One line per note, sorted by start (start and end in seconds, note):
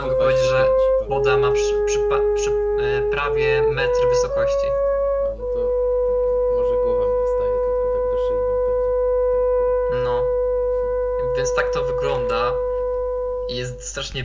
0.00 1.06 C5
1.06 3.20 G#4
3.21 3.75 A4
3.75 4.28 B4
4.28 5.35 C#5
5.38 13.92 B4